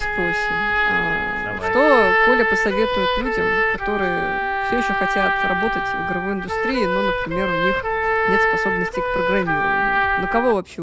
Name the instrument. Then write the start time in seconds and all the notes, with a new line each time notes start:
oboe
0.00 G#4
1.61 A4
2.69 B4
3.23 A4
3.78 G4
6.47 A4
6.73 B4
7.30 C5
7.83 A4
8.93 B4
9.45 G4